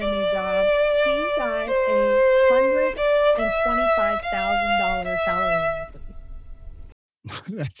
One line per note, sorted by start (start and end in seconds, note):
0.00 1.67 D5
1.67 2.94 C5
2.97 3.38 D5
3.38 4.22 E5
4.22 5.04 F5
5.04 5.89 E5